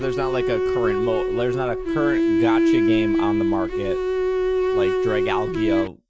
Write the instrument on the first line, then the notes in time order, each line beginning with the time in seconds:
viola
0.00 F#4
1.85 E4
3.68 F#4
5.54 E4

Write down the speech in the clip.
there's not like a current mo. There's not a current gacha game on the market like Dragalia